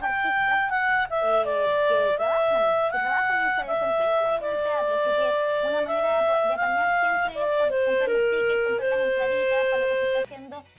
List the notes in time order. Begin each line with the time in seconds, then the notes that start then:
0.00 G5
0.70 F#5
1.09 E5
1.45 D5
2.18 E5
2.90 F#5
3.67 E5
4.40 D5
5.87 E5
6.56 F5
7.34 D5
7.70 C5
8.07 A#4
8.79 C5